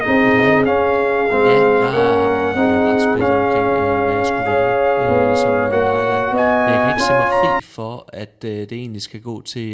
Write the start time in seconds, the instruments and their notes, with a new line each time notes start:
0.00 trombone D#4, horn G#4, trumpet D#5
0.07 tuba C4
0.65 trombone C#4, tuba C#4, trumpet F5
1.31 tuba G#3, trombone C4
1.91 tuba A#3, trombone C#4, horn A#4, trumpet F#5
2.54 tuba C4, trombone D#4, horn G#4
3.18 tuba C#4, trombone C#4, trumpet F5
4.45 trombone G#4, horn C#5
5.08 tuba B3
5.70 tuba A#3, trombone F#4, trumpet F#5
6.31 tuba B3, horn D#5, trumpet G#5
6.97 tuba C#4, trombone F4, horn C#5
7.31 trumpet A#5